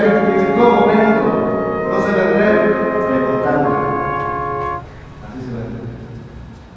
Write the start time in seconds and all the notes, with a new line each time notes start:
0.00 C#4 G#4 F5
1.23 F#3 A#4 D#5
1.81 C4
2.11 A#3
2.42 G#3 C4 G#4
3.61 C#3 F4 C#5